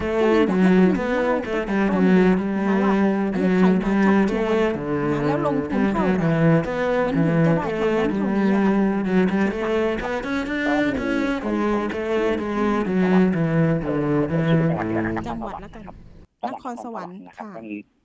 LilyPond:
\new Staff \with { instrumentName = "cello" } { \time 4/4 \tempo 4 = 126 a4 fis4 b4 a8 g8 | fis4 g2 fis4 | g4 a4 d2 | g8 fis8 e4 b4 e4 |
a4 g2 fis8 g8 | a4 b8 cis'8 d'4 cis'4 | gis4 a4 gis4 fis4 | e4 d4 e4 a,4 | }